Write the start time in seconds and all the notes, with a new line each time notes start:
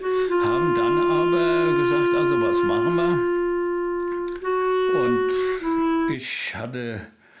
0.00 F#4
0.28 F4
4.41 F#4
5.59 E4